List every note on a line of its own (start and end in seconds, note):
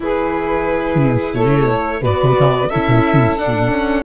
0.00 1.34 E3
0.00 2.01 E4
0.00 1.36 G#4
0.00 1.34 B4
1.34 2.01 A3
1.34 2.00 A4
1.34 2.02 C#5
2.00 2.70 B3
2.00 2.69 F#4
2.00 2.68 B4
2.00 2.70 D5
2.68 3.37 C#4
2.68 3.38 E4
2.68 4.02 A4
2.68 3.37 E5
3.38 4.02 D4
3.38 3.71 D4
3.38 4.02 F#5
3.71 4.02 C#4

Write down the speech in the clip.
去年十月，我收到一则讯息，